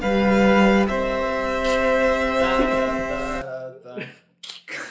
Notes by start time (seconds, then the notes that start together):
0.00 G3 G4 B4 F5
0.87 C4 C5 E5